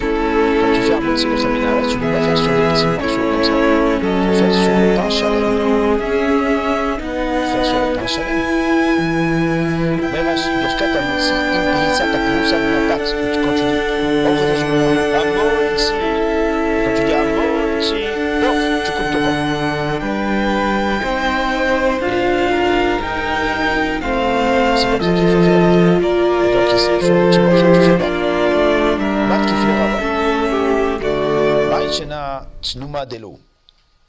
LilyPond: <<
  \new Staff \with { instrumentName = "violin" } { \time 4/4 \tempo 4 = 60 a'4 b'4 e''4 cis''4 | dis''2 e''4 fis''4 | gis''2 g''2~ | g''4 fis''2. |
e''2 fis''2 | g''2 f''4 g''4 | f''4 dis''4 d''4 c''4 | d''4 e''2 d''4 | }
  \new Staff \with { instrumentName = "violin" } { \time 4/4 e'2 gis'4 e'4 | a'4 gis'2 b'4~ | b'1 | a'1~ |
a'1 | b'4 c''4. ais'4. | c''4 a'4 ais'4 a'8 g'8 | f'4 ais'4 a'8 g'8 fis'4 | }
  \new Staff \with { instrumentName = "viola" } { \time 4/4 cis'4 b2 cis'4~ | cis'4 c'4 cis'4 dis'4 | e'2. d'4 | e'4 d'2. |
e'2 d'2~ | d'4 dis'4 f'4 dis'4 | c'4 f'2~ f'8 e'8 | d'2 cis'4 a4 | }
  \new Staff \with { instrumentName = "cello" } { \time 4/4 a4 gis4 e4 a4 | fis4 gis4 cis'4 b4 | e'4 e4 e'4 b4 | cis'4 d'4 d4 d'4 |
cis'2 d'4 d4 | g4 c'4 d'4 dis'4 | a4 f4 ais4 f4 | ais8 a8 g4 a4 d4 | }
>>